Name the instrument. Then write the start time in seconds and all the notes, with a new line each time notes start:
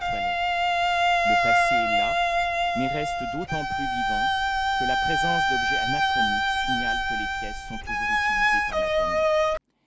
violin
0.00 F5
3.47 G5
7.86 G#5
8.72 D#5